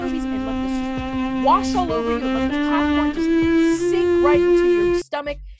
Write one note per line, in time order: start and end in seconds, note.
0.00 1.88 C4
1.88 2.20 A#3
2.20 2.50 C4
2.50 3.13 D4
3.16 3.78 E4
3.78 5.02 F4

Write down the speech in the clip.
movies and let this just wash all over you and let the popcorn just sink right into your stomach